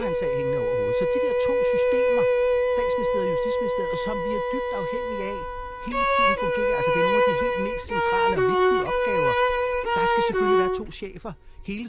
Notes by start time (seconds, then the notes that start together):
0.00 B4
5.91 C#5
6.36 B4
7.89 A#4
8.36 F#4
8.86 B4
9.84 A#4
10.33 F#4